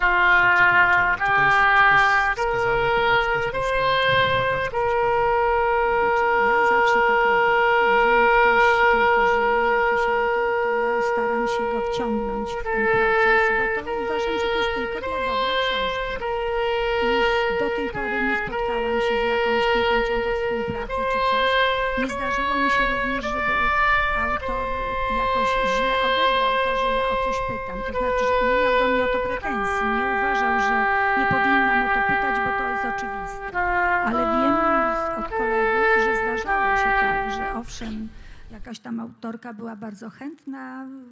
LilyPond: \new Staff \with { instrumentName = "oboe" } { \time 4/4 \tempo 4 = 51 f'4 g'4 ais'4 c''4 | ais'1~ | ais'2~ ais'8. a'4 ais'16~ | ais'8. c''4 ais'4. gis'8 ais'16~ |
ais'4.~ ais'16 c''4 cis''4 d''16~ | d''8. c''2. b'16~ | b'4 g'2.~ | g'8 f'8 e'4 a'4 g'4 | }